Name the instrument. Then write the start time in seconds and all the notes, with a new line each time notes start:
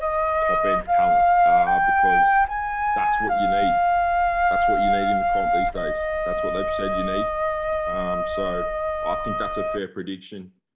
flute
0.00 D#5
0.87 F5
1.65 G5
2.48 G#5
3.28 F5
5.74 D#5